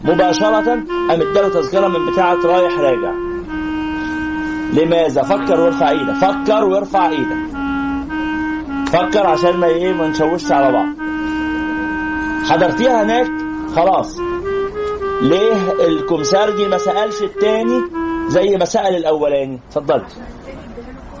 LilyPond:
\new Staff \with { instrumentName = "clarinet" } { \time 4/4 \tempo 4 = 104 dis'4. f'8 g'4 f'4~ | f'2 dis'2~ | dis'4 cis'2. | dis'4 cis'4 dis'4 cis'8 dis'8 |
f'4 dis'4 d'4 dis'4~ | dis'1~ | dis'8 f'8 g'8 gis'8 g'2 | gis'2 g'8 f'8 e'4 | }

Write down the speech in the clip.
مباشرة قام اداله تذكرة من بتاعة رايح راجع. لماذا؟ فكر وارفع إيدك فكر وارفع إيدك. فكر عشان ما إيه ما نشوشش على بعض. حضرتيها هناك؟ خلاص. ليه الكمسارجي ما سألش التاني زي ما سأل الأولاني؟ اتفضل